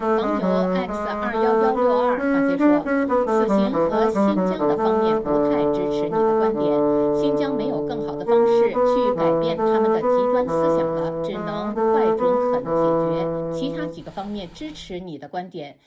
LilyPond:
\new Staff \with { instrumentName = "bassoon" } { \time 4/4 \tempo 4 = 138 a8 gis8 fis4 gis4 a4 | b4 cis'4 d'8 cis'8 b8 a8 | g8 e8 a8 g8 fis8 d8 a4 | d2 a4 d4~ |
d2. ais4 | b4 e4 a4 b4 | e2 gis4 a4 | b4 e2. | }